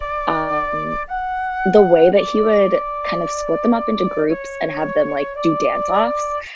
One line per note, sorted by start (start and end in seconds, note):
0.00 1.07 D5
1.07 2.14 F#5
2.15 4.28 D5
4.28 5.35 C#5
5.35 6.42 D5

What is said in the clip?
um, the way that he would kind of split them up into groups and have them like do dance offs.